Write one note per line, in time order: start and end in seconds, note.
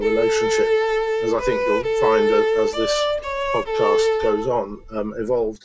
0.00 1.36 A4
1.38 1.83 B4
1.83 2.73 A4
2.73 3.18 D5
3.23 3.65 C#5
3.65 4.56 A4